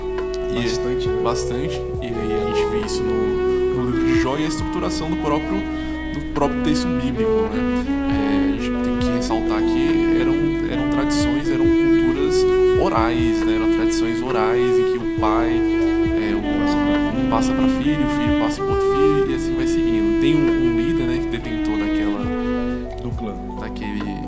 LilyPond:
\new Staff \with { instrumentName = "viola" } { \time 4/4 \tempo 4 = 84 fis'2. gis'4 | fis'4. e'8 dis'2~ | dis'4 b4 a8 b8 cis'4 | b4 e'2 d'4 |
e'4 fis'4 e'2 | fis'4 e'2 d'4 | c'4 d'4 g'4 e'4~ | e'2 dis'4 b4 | }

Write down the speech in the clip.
E é- Bastante, né? Bastante. E aí a gente vê isso no, no livro de Jó e a estruturação do próprio, do próprio texto bíblico. Né? É, a gente tem que ressaltar que eram, eram tradições, eram culturas orais, né? eram tradições orais em que o pai é, o, Passa pra filho. para filho, o filho passa para outro filho e assim vai seguindo. Tem um, um líder né, que detentor daquela Do clã. daquele